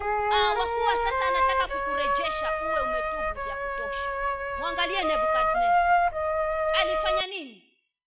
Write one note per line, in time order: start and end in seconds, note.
0.00 0.55 G#4
0.55 1.10 A#4
1.10 1.65 C5
1.69 2.23 C#5
2.23 3.34 D#5
3.35 5.01 C#5
5.01 5.54 D#5
5.54 6.10 F5
6.11 7.21 D#5